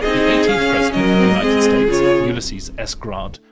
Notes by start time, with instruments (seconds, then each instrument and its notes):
0.00 cello C4, violin G#4 D#5
0.06 viola D#4
0.46 cello C#4, viola C#4, violin F5
0.91 cello F#3, violin A#4 D#5
1.17 viola C4
1.29 viola A#3
1.40 cello G#3, viola C4, violin G#4
1.87 cello C#3, viola F4, violin C#5